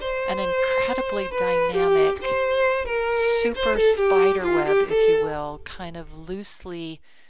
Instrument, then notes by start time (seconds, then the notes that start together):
violin
0.00 C5
1.31 B4
1.73 G4
2.21 C5
2.85 A#4
3.55 C5
3.75 A4
3.97 G4
4.43 F4
4.65 G4
4.89 A4